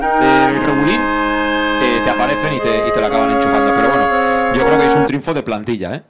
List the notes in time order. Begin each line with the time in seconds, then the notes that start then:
0.00 D#4 A#4 G5
0.51 G#3 C5 G#5
2.56 G#4 D#5
3.05 C#4 C#5 F5
4.09 C4
4.56 A#3 C#4 F#5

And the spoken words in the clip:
eh regulín, eh, te aparecen y te, y te la acaban enchufando. Pero bueno, yo creo que es un triunfo de plantilla, ¿eh?